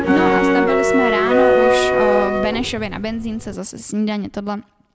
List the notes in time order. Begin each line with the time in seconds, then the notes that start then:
0.00 F#3 C#4 A#4 F#5
0.67 F#4 E5
1.26 B3 B4 D#5